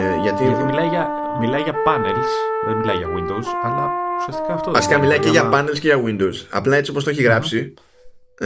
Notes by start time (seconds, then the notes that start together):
0.00 D4
1.73 A4
3.03 G4
3.45 F4
4.30 D#4
4.76 D4
5.16 G4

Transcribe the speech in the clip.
γιατί... γιατί μιλάει, για, μιλάει για panels δεν μιλάει για Windows αλλά ουσιαστικά αυτό Βασικά μιλάει και για panels και για Windows. Απλά έτσι όπως το έχει γράψει mm-hmm.